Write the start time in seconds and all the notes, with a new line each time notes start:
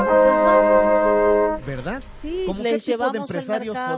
0.00 G#3 C5
0.08 D#4
1.02 G#4